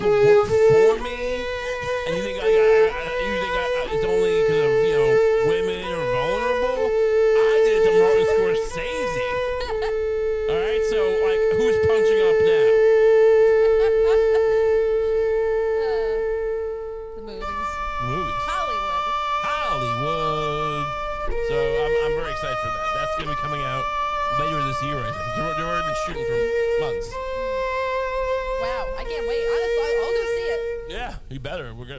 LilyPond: \new Staff \with { instrumentName = "viola" } { \time 4/4 \tempo 4 = 62 gis'8 a'8 b'4. a'8 b'4 | a'2 b'4 a'4~ | a'4 b'4 a'2~ | a'1~ |
a'2 d''2~ | d''2 ais'4 dis''4 | d''2 dis''4 ais'4 | c''2 ais'2 | }